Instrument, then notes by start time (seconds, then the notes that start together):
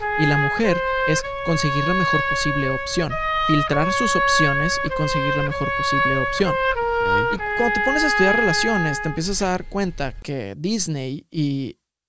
oboe
0.00 G#4
0.63 C5
1.22 C#5
3.09 D#5
3.70 C#5
4.89 C5
5.49 C#5
6.44 C5
6.75 A#4
7.39 G#4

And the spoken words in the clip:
Y la mujer es conseguir la mejor posible opción. Filtrar sus opciones y conseguir la mejor posible opción. Y cuando te pones a estudiar relaciones, te empiezas a dar cuenta que Disney y